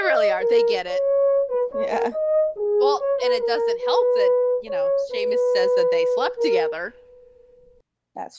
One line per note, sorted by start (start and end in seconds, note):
0.00 0.39 D#5
0.39 0.82 A#4
0.86 1.48 C#5
1.48 1.69 B4
1.71 1.90 C#5
1.90 2.11 A#4
2.12 2.54 D#5
2.56 2.97 G#4
2.97 3.19 C#5
3.19 3.39 B4
3.39 3.79 A#4
3.79 4.64 B4
4.66 5.09 C#5
5.09 6.36 B4
6.36 6.79 A#4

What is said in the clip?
really are. They get it. Yeah. Well, and it doesn't help that, you know, Sheamus says that they slept together. That's